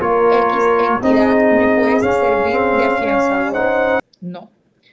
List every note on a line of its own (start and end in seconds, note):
0.00 1.00 A#3
0.00 1.00 F4
0.00 1.01 A#4
0.00 1.01 C#5
1.01 2.01 C4
1.01 2.01 D#4
1.01 3.00 G#4
1.01 2.01 D#5
2.01 2.51 C#4
2.01 4.00 C#4
2.01 3.51 F5
2.51 3.01 C4
3.00 3.53 C#4
3.00 3.50 C#5
3.51 4.00 D#4
3.51 4.00 C5
3.51 4.00 F#5